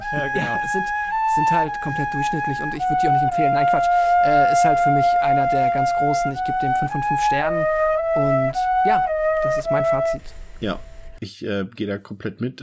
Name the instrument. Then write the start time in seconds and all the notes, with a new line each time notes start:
flute
0.00 G#5
1.10 A5
1.66 G#5
2.76 F#5
3.30 F5
6.33 F#5
6.88 G#5
7.42 D#5
7.96 E5
8.52 F#5
9.07 D#5
9.63 E5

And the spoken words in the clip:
Ja, genau. Ja, sind, sind halt komplett durchschnittlich und ich würde die auch nicht empfehlen. Nein, Quatsch. Äh, ist halt für mich einer der ganz großen. Ich gebe dem fünf von fünf Sternen und ja, das ist mein Fazit. Ja, ich äh, gehe da komplett mit.